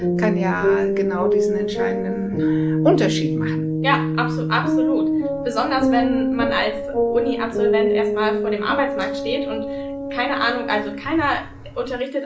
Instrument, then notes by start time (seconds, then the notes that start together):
tuba
0.00 F3
0.61 G3
1.19 G#3
1.74 A#3
2.33 D#3
4.63 D#4
5.19 C#4
5.79 C4
6.39 C#4
6.93 A#3
7.53 G#3
8.68 C#4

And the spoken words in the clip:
kann ja genau diesen entscheidenden Unterschied machen. Ja, absolut, absolut. Besonders wenn man als Uni-Absolvent erstmal vor dem Arbeitsmarkt steht und keine Ahnung, also keiner unterrichtet